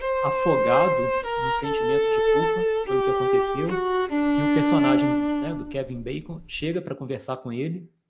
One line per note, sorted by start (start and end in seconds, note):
0.00 1.23 C5
1.23 1.63 A#4
1.63 2.85 A4
2.85 3.68 G4
3.69 4.09 F#4
4.09 5.73 D4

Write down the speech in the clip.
afogado no sentimento de culpa pelo que aconteceu. E o personagem né, do Kevin Bacon chega para conversar com ele.